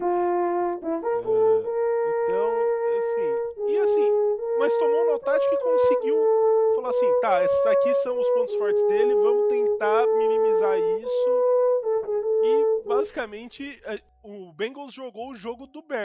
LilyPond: \new Staff \with { instrumentName = "horn" } { \time 4/4 \tempo 4 = 147 f'2 e'8 ais'8 a'4 | ais'1~ | ais'8. gis'2 ais'4~ ais'16~ | ais'8. cis''4 b'4 a'4~ a'16~ |
a'8. b'4 cis''2 b'16~ | b'8. gis'2.~ gis'16 | a'2. b'4~ | b'4 a'8 gis'8 a'4. gis'8 | }